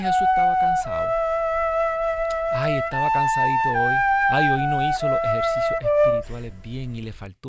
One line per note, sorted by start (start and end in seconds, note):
0.00 0.83 F#5
0.83 2.91 E5
2.91 3.73 A5
3.73 4.56 G5
4.56 4.97 F#5
4.99 5.82 E5
5.82 6.24 D5